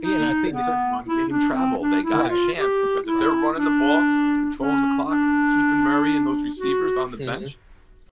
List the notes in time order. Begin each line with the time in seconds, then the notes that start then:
0.00 D#4
0.51 B3
1.06 E4
1.29 D4
1.51 C4
1.79 D4
2.03 E4
2.28 F4
2.57 G4
3.04 E4
3.55 D4
4.57 C#4
5.06 D4
6.56 F#4